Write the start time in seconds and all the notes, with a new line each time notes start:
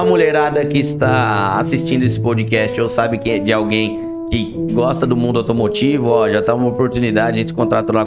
0.00 A3
0.50 D3
1.01 A2
1.52 E3
2.01 A2
2.53 B3
3.01 C#4
3.28 D4
3.50 E4
4.54 E3
5.29 F#3
5.55 G#3
6.07 A3
6.59 B3
7.05 E3
7.58 E4